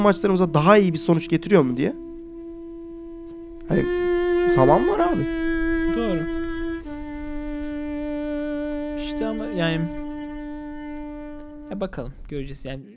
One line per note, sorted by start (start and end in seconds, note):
0.00 3.71 E4
3.71 4.95 F4
4.98 6.83 E4
6.83 11.78 D4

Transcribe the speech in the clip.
maçlarımıza daha iyi bir sonuç getiriyor mu diye. Hani zaman var abi. Doğru. İşte ama yani ya bakalım göreceğiz. Yani